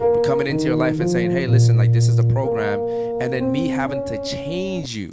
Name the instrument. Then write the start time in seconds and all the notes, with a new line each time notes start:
tuba
0.00 A#3
0.49 D#3
0.99 F3
1.46 A#2
2.43 A#3
3.39 C4
3.85 C#4